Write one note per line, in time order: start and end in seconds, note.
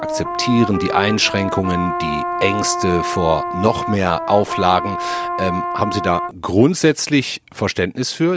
0.00 0.23 D#4
0.23 0.70 F4
0.72 1.19 G4
1.20 1.63 E4
1.63 3.97 F4
3.98 4.44 E4
4.48 6.31 F4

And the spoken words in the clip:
akzeptieren, die Einschränkungen, die Ängste vor noch mehr Auflagen. Ähm, haben Sie da grundsätzlich Verständnis für?